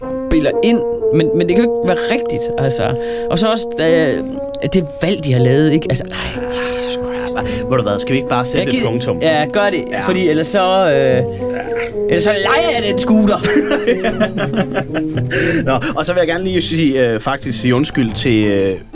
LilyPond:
\new Staff \with { instrumentName = "tuba" } { \time 4/4 \tempo 4 = 121 c'4 ais4 a4 ais4~ | ais2.~ ais8. c'16~ | c'8. cis'2 ais4 fis16~ | fis8. b2.~ b16~ |
b1~ | b2 ais4 b8 ais8 | gis4 ais4 b4 gis4 | fis4 cis4 dis8 b,8 e8 cis8 | }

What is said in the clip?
spiller ind, men, men det kan jo ikke være rigtigt, altså. Og så også øh, det valg, de har lavet, ikke? Altså, nej, Jesus Christ. Ved du hvad, skal vi ikke bare sætte et gider- punktum? Ja, gør det, ja. Ja. fordi ellers så... Øh, ellers så leger jeg den scooter. Nå, og så vil jeg gerne lige sige, øh, faktisk sige undskyld til øh,